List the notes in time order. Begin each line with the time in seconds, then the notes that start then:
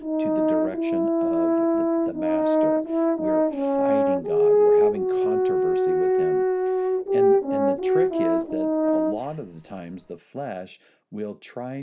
0.00 D#4
0.72 E4
2.14 D#4
2.85 E4
3.17 D#4
3.50 C#4
4.24 G#4
4.93 F#4
7.06 G4
7.41 C#4
7.78 F#4
8.10 E4
8.48 D#4